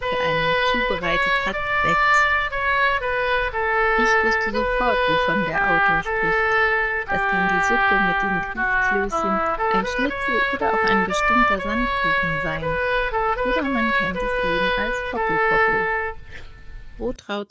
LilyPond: \new Staff \with { instrumentName = "oboe" } { \time 4/4 \tempo 4 = 119 b'2 cis''4 d''4~ | d''4 cis''4 b'4 a'4~ | a'4 b'2 g'4 | a'2 g'2~ |
g'4 fis'4 e'4 a'8 b'8 | cis''4 a'4 d''4 cis''4~ | cis''4 b'4 a'8 b'8 cis''4 | b'2 a'2 | }